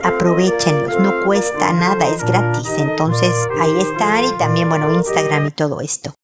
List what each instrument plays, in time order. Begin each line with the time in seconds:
0.00 tuba A3, trombone C4, horn F4, trumpet F5
0.25 trumpet D#5
0.42 tuba A#3, trombone A#3, trumpet D5
0.87 tuba A3, trombone C4, trumpet F5
1.32 trombone A#3, tuba A#3, trumpet D5
1.52 tuba D3, trombone F4, horn A#4
1.76 tuba F3, horn A4, trumpet C5
1.99 trombone D#4
2.18 tuba A#2, trombone D4, horn F4, trumpet A#4
2.63 tuba D#3, trombone D#4, horn G4, trumpet D#5
2.84 horn A4
3.04 tuba A#2, trombone F4, horn A#4
3.11 trumpet D5
3.49 tuba D#3, trombone G4, trumpet C5
3.94 tuba F3, trombone F4, horn A4
4.37 tuba A#2, horn A#4, trumpet D5
4.60 tuba A#3
4.82 tuba A3
5.06 tuba G3, trombone G4, trumpet D#5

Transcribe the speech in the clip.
Aprovechenlos, no cuesta nada, es gratis. Entonces, ahí están y también, bueno, Instagram y todo esto.